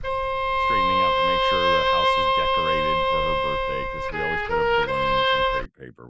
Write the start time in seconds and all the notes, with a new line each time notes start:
0.03 C5
4.12 G#4
4.49 A#4
4.86 C5